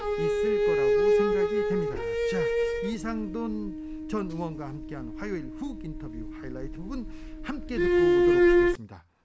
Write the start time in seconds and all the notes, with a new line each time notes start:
0.00 G#4
1.96 A#4
2.93 D#4
7.77 F4